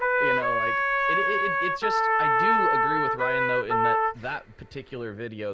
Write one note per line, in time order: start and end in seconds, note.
0.00 0.41 B4
0.41 1.80 C#5
1.82 3.18 A4
3.18 3.65 B4
3.69 4.15 A4